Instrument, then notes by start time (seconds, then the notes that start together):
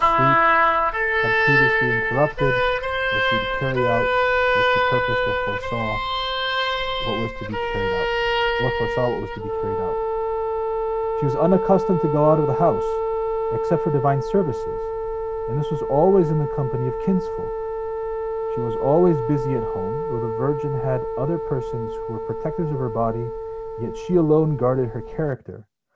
oboe
0.00 E4
0.92 A4
2.37 B4
2.81 C5
3.75 B4
5.61 C5
7.52 A#4
9.38 A4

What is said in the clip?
sleep had previously interrupted, or she would carry out what she purposed or foresaw what was to be carried out, or foresaw what was to be carried out. She was unaccustomed to go out of the house, except for divine services, and this was always in the company of kinsfolk. She was always busy at home, though the Virgin had other persons who were protectors of her body, yet she alone guarded her character.